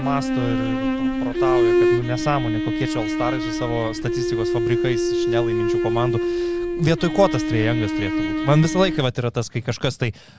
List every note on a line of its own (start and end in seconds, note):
0.00 1.33 C4
1.34 2.01 F4
2.02 4.02 D#4
4.03 6.98 F4
6.98 8.98 D#4